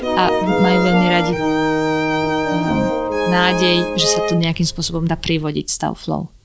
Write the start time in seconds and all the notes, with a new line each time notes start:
0.00 B3 D#4 F#4 D#5
0.25 A#3
0.45 G#3 B4 F5
0.89 A#3 D4 A#4
1.31 D#3 D#4 G5
2.22 D#4
2.44 D4
2.66 C4 C5
2.89 A#3
3.07 G#3 G#5
3.98 G#4 D#5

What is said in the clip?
a majú veľmi radi uh, nádej, že sa to nejakým spôsobom dá privodiť stav flow.